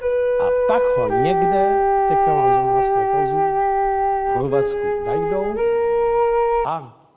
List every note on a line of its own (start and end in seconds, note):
0.00 1.09 B4
1.09 4.42 G4
4.47 5.56 G#4
5.56 6.65 A#4